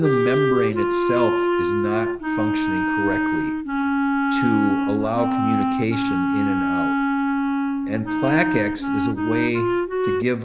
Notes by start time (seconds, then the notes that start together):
0.00 G4
0.72 F4
2.19 D#4
3.64 C#4
5.12 C4
5.87 C#4
8.02 D#4
8.78 C#4
9.13 D#4
9.51 F4
9.87 F#4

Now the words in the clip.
the membrane itself is not functioning correctly to allow communication in and out. And Plaquex is a way to give